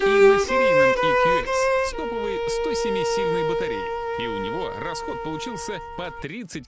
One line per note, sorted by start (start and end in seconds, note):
0.00 0.45 G4
0.48 0.95 C5
0.95 1.43 B4
1.46 1.92 C5
1.92 6.22 A#4